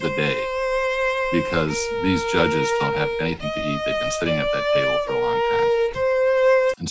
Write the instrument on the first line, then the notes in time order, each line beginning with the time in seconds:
violin
0.00 C5
1.67 A#4
3.40 D#5
4.25 D5
5.07 A#4
5.94 C5